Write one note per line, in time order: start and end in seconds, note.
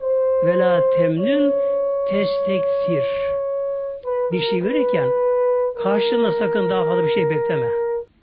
0.00 1.15 C5
1.16 4.03 C#5
4.03 4.32 B4
4.32 4.60 A#4
4.61 5.75 B4
5.75 8.06 A#4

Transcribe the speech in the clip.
Vela temnün testekfir. Bir şey verirken karşılığında sakın daha fazla bir şey bekleme.